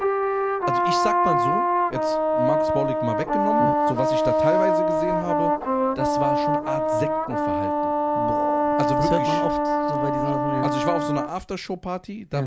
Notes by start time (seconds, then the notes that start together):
0.00 G4
0.61 F4
1.93 D#4
3.28 D4
3.94 D#4
5.26 D4
5.64 C4
5.96 D4
6.62 D#4
7.30 D4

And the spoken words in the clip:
also ich sag mal so, jetzt Markus Baulig mal weggenommen, Ja. so was ich da teilweise gesehen habe, das war schon Art Sektenverhalten. Boah, Also das wirklich- hört man oft so bei diesen Sachen. Ja. Also ich war auf so einer Aftershow-Party, da Ja.